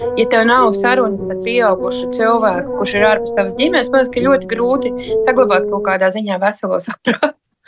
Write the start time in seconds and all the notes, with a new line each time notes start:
0.00 B3
0.59 G3
1.19 F#3
1.77 B3
2.54 C#4
2.66 B3
2.97 A#3
3.55 B3
4.19 F#3
4.74 B3
5.08 A3
5.34 G#3